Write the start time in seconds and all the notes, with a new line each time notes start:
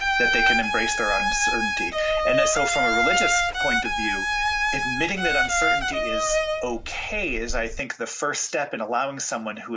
0.00 G5
0.62 G#5
1.91 D#5
2.55 F5
3.54 F#5
3.84 G#5
5.16 F#5
5.49 F5
5.81 F#5
5.92 D#5